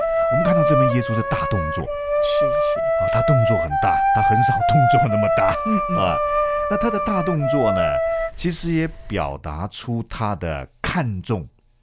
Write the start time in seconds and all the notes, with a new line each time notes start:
0.00 E5
0.44 D5
0.89 C#5
1.85 D5
2.75 E5
3.69 G5
4.59 F5
5.08 E5
5.53 D5
7.39 E5